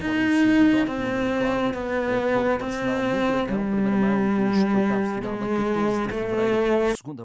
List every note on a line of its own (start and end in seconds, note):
0.00 0.87 D#4
0.87 1.73 C4
1.73 2.60 B3
2.60 3.47 C4
3.48 5.22 G3
5.22 6.09 G#3
6.10 6.95 A3